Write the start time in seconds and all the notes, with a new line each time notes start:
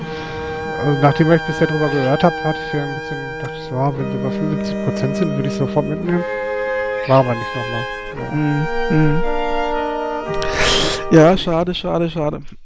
0.00 D#3 D#4 A#4 G5
3.96 G3 D#5
6.05 G#3 G#4 C5
7.09 C5 G#5
8.15 A#3 A#4 G5
9.22 D4 F5
9.74 D#5
10.25 D#3 G4